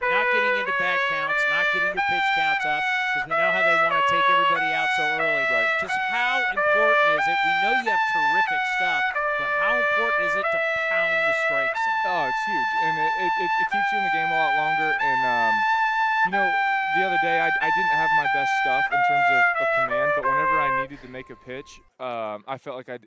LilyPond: \new Staff \with { instrumentName = "trumpet" } { \time 4/4 \tempo 4 = 92 b'4 cis''4 d''4 g''4 | fis''4 e''4 cis''4 fis''4 | e''4 fis''4 d''4 g''4 | a''4 fis''4 d''2 |
e''2 a''2~ | a''4 g''2 a''4~ | a''4 g''2 a''4 | g''4 f''4 e''8 d''8 c''4 | }